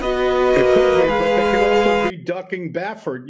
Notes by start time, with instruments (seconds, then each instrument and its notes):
0.00 cello B3, viola F#4, violin B4 D#5
0.56 cello A#3
1.07 cello G#3, viola G#4, violin F5